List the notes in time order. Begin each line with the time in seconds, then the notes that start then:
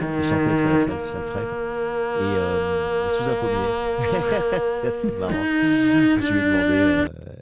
0.00 D#3
0.88 A#3
5.31 D#4
6.19 D4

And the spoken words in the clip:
Et je sentais que ça, ça, le- ça le ferait, quoi. Et, euh, et sous un pommier, c'est assez marrant. Je lui ai demandé, euh,